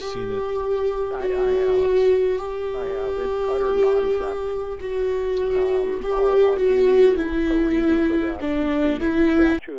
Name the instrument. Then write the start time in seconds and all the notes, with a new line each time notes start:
viola
0.00 G4
1.19 F#4
2.38 G4
4.80 F#4
6.02 G4
6.56 F#4
7.16 E4
8.41 D4
8.99 E4